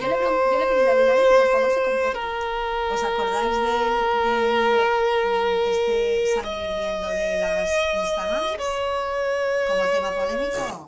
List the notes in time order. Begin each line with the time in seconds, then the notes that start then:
0.00 C5
2.14 A#4
6.43 D#5
8.58 C#5